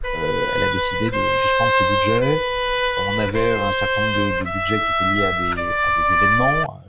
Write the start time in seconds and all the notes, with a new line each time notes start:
0.03 B4
1.12 C5
2.21 B4
3.33 C5
4.44 E5
5.56 D5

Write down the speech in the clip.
Euh, elle a décidé de suspendre ses budgets. On avait un certain nombre de, de, budgets qui étaient liés à des, à des événements.